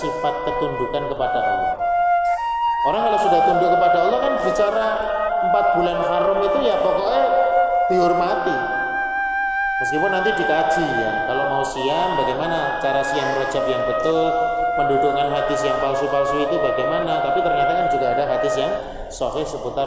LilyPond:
\new Staff \with { instrumentName = "flute" } { \time 4/4 \tempo 4 = 102 b'2 fis''4 f''4 | ais''4 gis''8 g''8 f''4 dis''4 | cis''8 dis''8 f''4 d''2 | f''2 g''2~ |
g''1 | ais''4 gis''2 dis''4 | f''2 dis''4 cis''4 | dis''4 f''2 dis''4 | }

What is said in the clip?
sifat ketundukan kepada Allah. Orang kalau sudah tunduk kepada Allah kan bicara empat bulan haram itu ya pokoknya dihormati, Meskipun nanti dikaji ya, kalau mau siam bagaimana cara siam rojab yang betul, mendudukkan hadis yang palsu-palsu itu bagaimana, tapi ternyata kan juga ada hadis yang sahih seputar